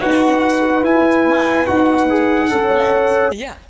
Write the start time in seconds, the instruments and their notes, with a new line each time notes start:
0.00 tuba D#4, trombone F#4, horn B4, trumpet F#5
0.82 tuba E4, trombone E4, trumpet G#5
1.66 tuba D#4, trombone F#4, trumpet F#5
2.09 trombone G#4
2.50 tuba C#4, trombone A4, horn C#5